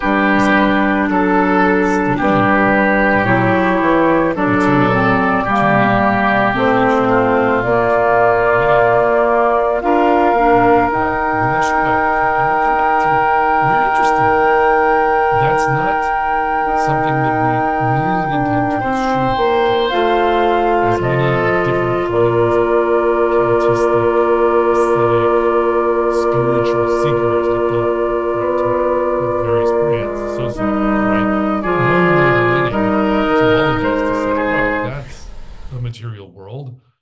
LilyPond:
<<
  \new Staff \with { instrumentName = "flute" } { \time 4/4 \tempo 4 = 55 b'4 a'4 b'4 cis''4 | d''2 c''4 d''4~ | d''4 f''4 g''2~ | g''1~ |
g''2~ g''16 f''4 dis''8.~ | dis''16 d''2.~ d''8.~ | d''1 | dis''4 d''4 dis''4 c''4 | }
  \new Staff \with { instrumentName = "oboe" } { \time 4/4 g'4 a'4 g'2 | a'4 g'4. f'4.~ | f'4 ais'2.~ | ais'1~ |
ais'4~ ais'16 c''2 a'8.~ | a'16 ais'2.~ ais'8.~ | ais'1~ | ais'4 gis'4 ais'4. gis'8 | }
  \new Staff \with { instrumentName = "clarinet" } { \time 4/4 d'2. e'4 | d'8 c'8 ais4 c'4 ais4~ | ais4 f'8 d'8 dis'2~ | dis'1~ |
dis'2~ dis'16 f'4.~ f'16~ | f'1~ | f'1 | dis'4 f'4 dis'2 | }
  \new Staff \with { instrumentName = "bassoon" } { \time 4/4 g4 fis4 g4 fis8 e8 | fis4 g4 a4 ais4~ | ais4 d'8 ais8 dis'2 | dis2.~ dis16 dis'8.~ |
dis'8. d'8 c'8 ais8 a4 f8.~ | f16 ais2.~ ais8.~ | ais2 b4 ais8 gis8 | g4 f4 g8 dis8 gis4 | }
>>